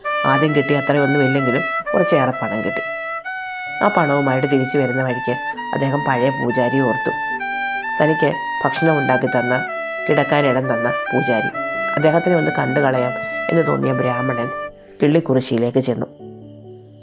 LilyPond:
\new Staff \with { instrumentName = "trumpet" } { \time 4/4 \tempo 4 = 130 d''4 e''4 fis''4 e''4 | d''4 e''2 fis''4~ | fis''2. a''4 | ais''2 a''2 |
g''4 a''4 ais''4 g''4 | fis''4 e''2 d''4 | g''4 e''4 fis''2 | e''2 d''2 | }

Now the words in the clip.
ആദ്യം കിട്ടി അത്രയൊന്നും ഇല്ലെങ്കിലും കുറച്ചേറെ പണം കിട്ടി. ആ പണവുമായിട്ട് തിരിച്ചു വരുന്ന വഴിക്ക് അദ്ദേഹം പഴയ പൂജാരി ഓർത്തു. തനിക്ക് ഭക്ഷണം ഉണ്ടാക്കി തന്ന കിടക്കാനിടം തന്ന പൂജാരി. അദ്ദേഹത്തിനെ ഒന്ന് കണ്ടു കളയാം എന്ന് തോന്നിയ ബ്രാഹ്മണൻ കിള്ളിക്കുറിശിയിലേക്ക് ചെന്നു.